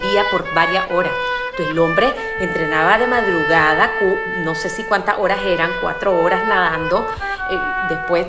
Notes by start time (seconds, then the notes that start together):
0.00 B4
0.44 C#5
0.89 B4
1.52 C5
1.75 D5
2.15 A4
5.21 B4
6.09 A4
6.72 B4
6.93 A4
7.19 G4
7.37 F#4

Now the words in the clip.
día por varias horas. Entonces el hombre entrenaba de madrugada, no sé si cuántas horas eran, cuatro horas nadando, eh, después